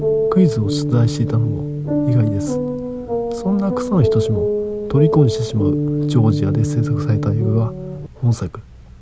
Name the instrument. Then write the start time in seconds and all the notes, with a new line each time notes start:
tuba
0.00 A3
0.62 D3
1.87 D4
2.47 B3
3.08 A#3
3.68 B3
4.00 A3
4.31 G#3
4.93 A3
5.57 D3
7.39 F#3